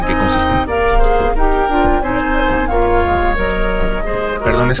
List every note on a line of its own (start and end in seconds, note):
0.00 0.66 C4
0.00 0.68 D#4
0.00 0.67 D#5
0.00 0.31 G#5
0.31 0.65 G5
0.66 1.33 A#3
0.66 1.01 A#4
0.66 0.98 D5
0.66 1.36 F5
0.98 1.35 G#4
0.98 1.31 C5
1.35 1.68 D#4
1.35 1.69 G4
1.35 2.02 A#4
1.35 2.02 G5
1.68 2.01 D4
1.68 2.02 F4
2.01 2.69 C4
2.01 2.70 D#4
2.01 2.68 C5
2.01 2.67 G#5
2.67 3.04 A#3
2.67 3.35 F4
2.67 4.03 C#5
2.67 3.34 F5
3.04 3.37 G#3
3.35 4.04 F#3
3.35 4.02 A#4
3.35 4.71 D#5
4.04 4.72 G#3
4.04 4.37 G#4
4.04 4.39 C5
4.39 4.72 F#4
4.39 4.72 A#4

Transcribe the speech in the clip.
en qué consisten? Está el programa de dos años, que es el programa educativo Perdón, es